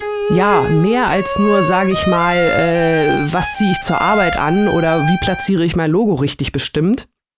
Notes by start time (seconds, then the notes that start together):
0.00 G#4
1.09 C#5
1.91 D#5
2.18 F5
2.73 G5
3.34 G#5
3.55 G5
3.86 F5
4.40 G5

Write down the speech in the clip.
ja, mehr als nur, sage ich mal, äh, was ziehe ich zur Arbeit an oder wie platziere ich mein Logo richtig bestimmt.